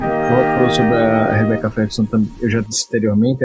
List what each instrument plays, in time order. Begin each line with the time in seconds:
0.00 cello D#3, saxophone A#3, flute G4, trumpet D#5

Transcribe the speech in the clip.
O Rob falou sobre a Rebecca Ferguson, eu já disse anteriormente.